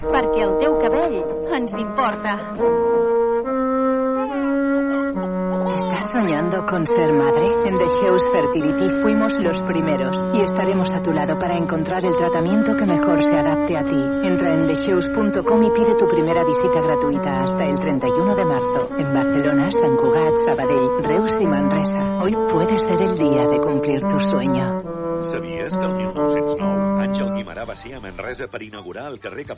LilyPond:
\new Staff \with { instrumentName = "bassoon" } { \time 4/4 \tempo 4 = 70 dis2 gis4 ais4 | c'4 cis'4 fis4 gis4 | ais4 b4 cis'4 fis4~ | fis2 b8 cis'8 d'4 |
cis'2 ais4 b4 | fis4 b4 cis'4 ais4 | b8 a8 g4 a4 d4 | g8 fis8 e4 fis8 d8 g4 | }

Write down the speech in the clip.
Perquè el teu cabell ens importa. ¿Estás soñando con ser madre? En The House Fertility fuimos los primeros y estaremos a tu lado para encontrar el tratamiento que mejor se adapte a ti. Entra en thehouse.com y pide tu primera visita gratuita hasta el 31 de marzo. En Barcelona, Sant Cugat, Sabadell, Reus y Manresa. Hoy puede ser el día de cumplir tu sueño. Sabies que el 1909 Àngel Guimarà va ser a Manresa per inaugurar el carrer que